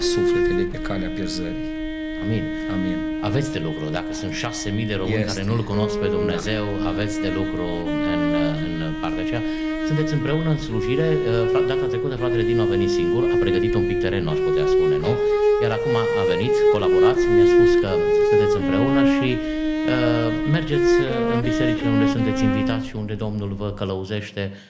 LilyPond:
\new Staff \with { instrumentName = "viola" } { \time 4/4 \tempo 4 = 84 f'4 dis'2.~ | dis'1 | gis4 dis'2 d'4 | dis'2. fis'4~ |
fis'4 f'2. | fis'4 gis'4 ais'4 gis'8 fis'8 | f'4 gis'4 cis'4 dis'4~ | dis'4 f'8 ais8 dis'8 cis'8 c'4 | }